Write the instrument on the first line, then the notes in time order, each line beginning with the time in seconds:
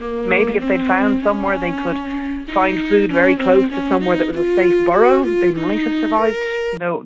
viola
0.00 A#3
0.60 C4
1.21 C#4
2.48 D#4
3.10 C#4
3.37 C4
3.70 C#4
4.01 D#4
4.35 F4
4.92 F#4
5.24 F4
5.56 D#4
6.17 A#4